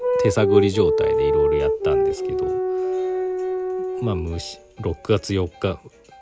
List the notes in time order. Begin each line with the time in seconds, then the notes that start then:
0.00 B4
0.36 G4
0.73 A4
1.80 G4
2.16 F#4